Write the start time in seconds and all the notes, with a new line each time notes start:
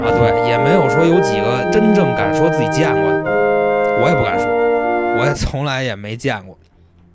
0.00 A#3 D4 A#4 F5
0.55 G#3
1.10 G3 D#4 G5
1.61 F3 G#4
2.16 D#3 A#4
2.70 G4
3.22 G#3 C5 F5
4.30 A#3 D4 A#4
4.83 F4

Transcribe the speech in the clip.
啊，对，也没有说有几个真正敢说自己见过的，我也不敢说，我也从来也没见过。